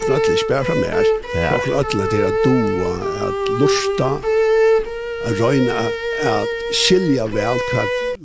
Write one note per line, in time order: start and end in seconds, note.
0.00 0.59 A4
0.60 0.91 B4
0.91 1.21 A4
1.23 1.82 B4
1.82 3.01 A4
3.01 4.22 G4
4.22 4.83 A4
4.85 7.27 A#4
7.31 8.15 B4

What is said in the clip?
Øtlo, ikke bare fra mer, fra ötlo til at doa, at lusta, a røyna at skilja vel hva